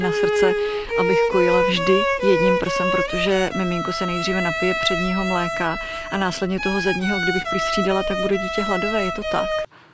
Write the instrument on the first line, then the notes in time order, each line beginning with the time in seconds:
violin
0.00 G#4
0.89 A#4
1.30 B4
1.75 C#5
2.19 B4
2.65 C#5
3.08 D#5
3.29 F#5
3.50 E5
6.57 G#5
7.01 F#5
7.45 E5
7.88 D#5
8.32 E5
9.21 D#5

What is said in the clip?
na srdce, abych kojila vždy jedním prsem, protože miminko se nejdříve napije předního mléka a následně toho zadního, kdybych přistřídala, tak bude dítě hladové. Je to tak?